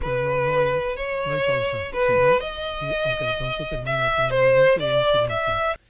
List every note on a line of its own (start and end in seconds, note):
0.02 0.96 B4
0.96 1.92 C#5
1.93 2.40 B4
2.40 3.84 D#5
3.86 4.30 E5
4.30 4.78 C5
4.79 5.27 D5
5.29 5.76 E5